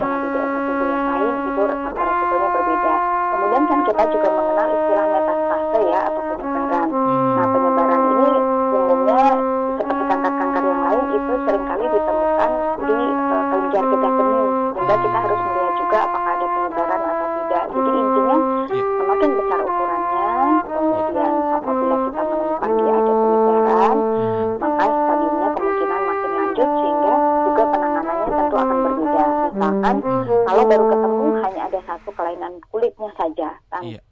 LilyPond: \new Staff \with { instrumentName = "trombone" } { \time 4/4 \tempo 4 = 61 cis'2 f'2 | dis'2~ dis'8 cis'8 c'4~ | c'2 cis'2 | dis'4 cis'4 c'4 f'4~ |
f'4 e'4 c'4 g'4 | f'4 dis'8 d'8 c'8 dis'8 a4~ | a4 d'4 g'4 d'4~ | d'8 e'16 d'16 c'8 d'8 g8 c'16 ais16 a4 | }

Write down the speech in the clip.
dengan di daerah tubuh yang lain itu faktor risikonya berbeda. Kemudian kan kita juga mengenal istilah metastase ya atau penyebaran. Hmm. Nah penyebaran ini umumnya seperti kanker-kanker yang lain itu sering kali ditemukan di uh, kelenjar getah bening sehingga hmm. kita harus melihat juga apakah ada penyebaran atau tidak. Jadi intinya yeah. semakin besar ukurannya, kemudian yeah. apabila kita menemukan dia ada penyebaran, hmm. maka stadiumnya kemungkinan makin lanjut sehingga juga penanganannya tentu akan berbeda. Misalkan mm-hmm. kalau baru ketemu hanya ada satu kelainan kulitnya saja, kan yeah.